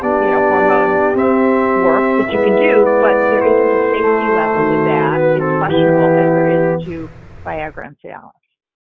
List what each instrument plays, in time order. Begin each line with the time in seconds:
0.00 tuba B3, trombone D4, horn G4, trumpet D5
1.14 tuba C4, trombone C4, trumpet E5
2.28 tuba G#3, trombone B3, horn E4
2.85 trumpet D5
3.40 tuba A3, trumpet C5
3.99 trombone A3
4.54 tuba D#3, horn F#4
5.11 trombone B3, trumpet B4
5.37 trombone C4, trumpet A4
5.67 tuba E3, trombone B3, horn E4, trumpet G4